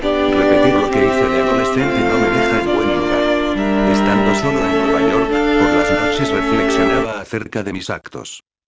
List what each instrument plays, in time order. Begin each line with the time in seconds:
0.00 cello B3, viola D4, violin G4 D5
0.87 viola C4, cello C4, violin E5
1.78 cello A3, violin F4 F5
2.65 cello A#3, viola D4, violin D5
3.54 cello G3, violin A#4 E5
4.40 cello A3, viola C#4, violin A4
5.29 viola D4, cello D4, violin F5
6.16 cello A3, viola C#4, violin E5
6.65 violin G4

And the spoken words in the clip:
Repetir lo que hice de adolescente no me deja en buen lugar. Estando solo en Nueva York, por las noches reflexionaba acerca de mis actos.